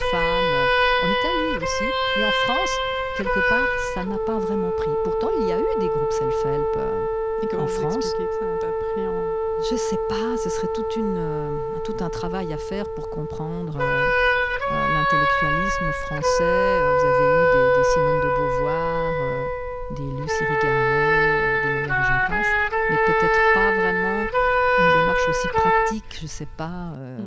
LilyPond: \new Staff \with { instrumentName = "oboe" } { \time 4/4 \tempo 4 = 74 b'2 c''2 | b'4 a'2.~ | a'1~ | a'1~ |
a'4 b'4 cis''2 | b'1~ | b'4 a'2 fis'8 gis'8 | a'2 b'4. a'8 | }